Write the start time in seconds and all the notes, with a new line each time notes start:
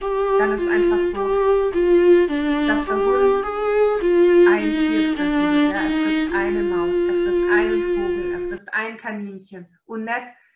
0.01 G4
0.57 F4
1.15 G4
1.73 F4
2.28 D4
2.86 G4
3.42 G#4
4.01 F4
4.58 D#4
5.16 D4
5.74 D#4
6.29 F4